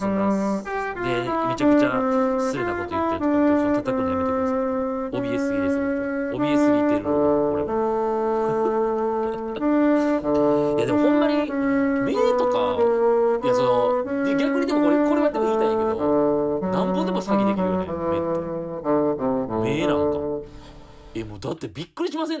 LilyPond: \new Staff \with { instrumentName = "bassoon" } { \time 4/4 \tempo 4 = 94 g4 g'8 f'8 e'8 d'8 c'4 | f'8 e'8 d'4 c'2 | cis'2 d'4 d4 | a2. d'4 |
d4 d'4 cis'4 b4 | ais4 b4 cis'4 d'4 | a4 d4 fis4 g8 fis8 | e4. d8 c8 a,8 d4 | }